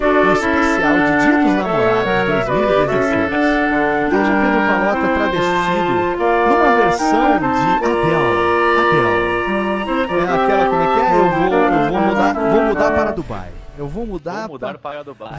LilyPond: <<
  \new Staff \with { instrumentName = "flute" } { \time 4/4 \tempo 4 = 146 d''4 e''4 fis''2 | e''4 fis''8 e''8 d''4 e''4 | fis''2 g''2~ | g''4 a''2 f''4~ |
f''4 g''4 a''4 ais''4~ | ais''1~ | ais''4 g''4 a''4. g''8 | f''4 g''8 f''8 e''4 d''4 | }
  \new Staff \with { instrumentName = "oboe" } { \time 4/4 a'2.~ a'8 b'8 | cis''2 b'4 a'4~ | a'2 ais'2 | c''2. d''4~ |
d''4 ais'4 c''4 d''4~ | d''1 | c''8 d''8 e''8 d''8 e''8. b16 c''4 | d''8 c''8 ais'4 e'8 g'8 fis'4 | }
  \new Staff \with { instrumentName = "clarinet" } { \time 4/4 fis'4 e'4 d'2 | a'4 ais'4 fis'8 g'8 fis'8 e'8 | d'1 | e'4 f'2.~ |
f'4 dis'2 f'4~ | f'1 | e'8 f'8 g'2 f'8 e'8 | d'4 e'8 d'8 cis'4 a4 | }
  \new Staff \with { instrumentName = "bassoon" } { \time 4/4 d'4 cis'4 d'2 | a4 fis4 b4 cis'4 | d'4 d4 g2 | c'4 f2 ais4~ |
ais4 dis'8 d'8 c'4 ais4~ | ais2. g4 | c'8 f8 c'2 f4 | ais8 a8 g4 a4 d4 | }
>>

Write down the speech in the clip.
o especial de Dia dos Namorados 2016. veja Pedro Palota travestido numa versão de Adele. Adele. É aquela, como é que é? Eu vou, eu vou mudar, vou mudar para Dubai. Eu vou mudar, Vou mudar pa- para Dubai.